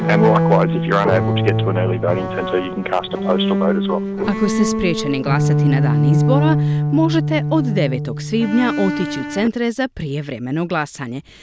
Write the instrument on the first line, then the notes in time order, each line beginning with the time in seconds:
double bass
0.00 E3
1.08 A2
2.09 F#3
3.14 G3
4.22 A3
5.25 D3
8.40 D4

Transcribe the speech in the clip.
And likewise, if you're unable to get to an early voting centre, you can cast a postal vote as well. Ako ste spriječeni glasati na dan izbora, možete od 9. svibnja otići u centre za prijevremeno glasanje.